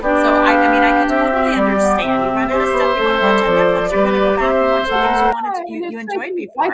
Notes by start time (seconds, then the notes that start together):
0.00 B3 D4 G4 D5
0.46 F5
1.07 C4 E5
1.31 C4
1.55 G3 D5
1.80 B3
2.01 C3 C4 E5
2.48 C4 G4 C5
2.71 B3
2.96 A3 A4
3.20 G3
3.44 F3 D5
3.90 G3 G4 B4
4.38 C4 C5 E5
4.86 A3 A4 F#5